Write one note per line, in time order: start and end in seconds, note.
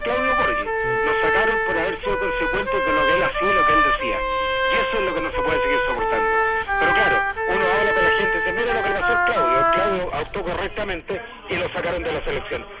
0.00 0.65 D5
0.65 1.98 A4
2.03 2.65 B4
2.65 3.32 C5
3.33 3.98 D5
3.98 5.32 C5
5.32 5.98 B4
5.98 6.64 A4
6.66 7.33 G4
7.35 8.67 A4
8.67 9.00 G4
9.00 9.33 F4
9.34 10.01 E4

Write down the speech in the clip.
Claudio Borgi. Nos sacaron por haber sido consecuentes con lo que él hacía y lo que él decía. Y eso es lo que no se puede seguir soportando. Pero claro, uno habla con la gente y dice, mira lo que le pasó al Claudio. Claudio actuó correctamente y lo sacaron de la selección.